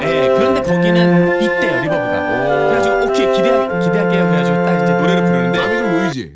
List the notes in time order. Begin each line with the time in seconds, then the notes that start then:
0.00 C4 G4 C5 E5
0.66 F3 F4 A5
1.27 F4
1.57 E4
1.83 B3 D4 D5 G5
2.47 G4 F5
3.08 C4 C5 E5
3.67 F3 A4 F5
5.53 F4
5.82 E4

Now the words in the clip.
예, 그런데 예. 거기는 있대요, reverb가. 오. 그래가지고, 오케이, 기대하, 기대할게요. 그래가지고 딱 이제 노래를 부르는데. 마음이 좀 놓이지.